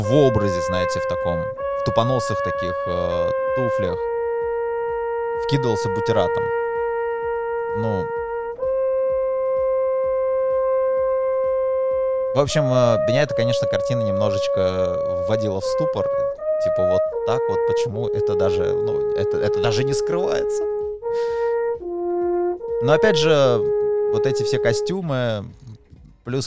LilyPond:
\new Staff \with { instrumentName = "horn" } { \time 4/4 \tempo 4 = 77 c''2 cis''2 | c''4 ais'2.~ | ais'2. c''4~ | c''1 |
dis''4 cis''2. | c''8 cis''8 dis''4 ais'4 gis'4~ | gis'2. ais'4 | f'4 ais'4 gis'2 | }